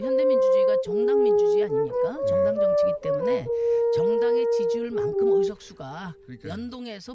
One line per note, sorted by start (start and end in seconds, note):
0.00 0.85 C5
0.85 1.68 G#4
1.68 1.89 A4
1.90 2.11 B4
2.15 2.55 C#5
2.55 2.98 D5
3.02 3.19 C#5
3.19 3.41 B4
3.45 4.91 A#4
4.91 5.11 G#4
5.11 5.54 G4